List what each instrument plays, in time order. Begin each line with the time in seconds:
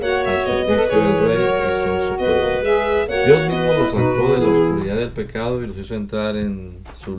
0.00 tuba A#3, saxophone F#4, clarinet C#5, violin F#5
0.24 violin E5
0.45 tuba B3, violin D#5
0.67 saxophone G#4, clarinet B4
0.76 saxophone A4
0.86 tuba E3, saxophone G#4, violin C#5
1.31 tuba F#3, saxophone F#4, clarinet A#4
2.18 tuba B3, clarinet B4, violin D#5
2.41 tuba A#3
2.61 tuba G#3, saxophone G#4, violin E5
3.07 tuba A#3, saxophone F#4, clarinet C#5, violin F#5
3.49 tuba B3, clarinet B4, violin D#5
3.71 saxophone E4
3.93 tuba B2, saxophone D#4, clarinet F#4, violin B4
4.16 saxophone B3
4.36 tuba E3, clarinet E4, violin G#4